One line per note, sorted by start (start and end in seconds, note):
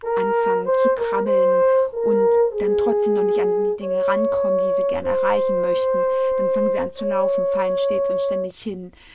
0.02 0.65 A#4
0.65 0.96 C5
0.97 1.25 A#4
1.25 1.88 C5
1.92 2.51 A#4
2.51 3.78 G#4
3.80 5.03 C#5
5.03 6.92 C5
6.95 8.51 C#5